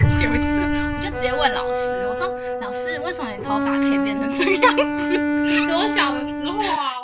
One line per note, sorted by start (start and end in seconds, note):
0.02 1.12 D4
1.12 3.39 B3
3.43 4.50 C#4
4.50 6.76 D4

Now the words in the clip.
有一次我就直接问老师，我说：“老师，为什么你头发可以变成这个样子？”你多小的时候啊？